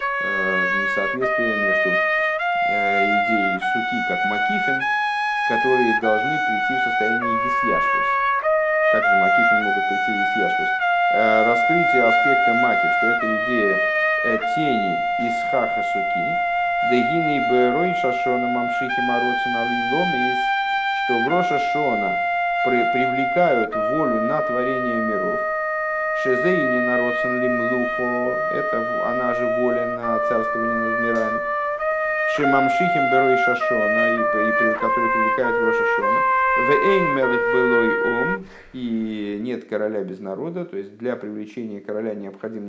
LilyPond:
\new Staff \with { instrumentName = "trumpet" } { \time 4/4 \tempo 4 = 50 cis''4 dis''4 f''4 fis''4 | gis''4 fis''4 cis''4 dis''8 f''8 | fis''4 f''2 dis''4 | f''2.~ f''8. g''16~ |
g''4.~ g''16 f''2 dis''16~ | dis''1~ | dis''4 d''4. dis''8 f''4 | dis''8 d''8 c''8 ais'8 c''4 ais'4 | }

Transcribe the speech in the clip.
Э, несоответствие между э, идеей суки как макифин, которые должны прийти в состояние есяшвус. Как же макифин могут прийти в есяшвус? Э, раскрытие аспекта макив, что это идея тени из хаха суки, дегины берой шашона мамшихи мороцина ломис, что в Роша Шона привлекают волю на творение миров– Шезейни народцен лимлухо, это она же воля на царствование над мирами. Шимамшихим берой шашона, и, и, который привлекает в Рошашона. Вейн мелых былой ум, и нет короля без народа, то есть для привлечения короля необходим